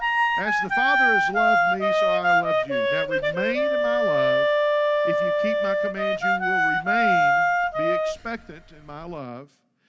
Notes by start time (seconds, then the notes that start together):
0.00 A#5
0.44 G#5
0.69 G5
1.33 F5
1.79 D#5
2.21 F5
2.43 D#5
2.69 C#5
3.09 C5
3.21 D5
3.33 C5
3.54 D5
5.96 D#5
6.20 F5
6.39 F#5
6.84 F5
7.71 D#5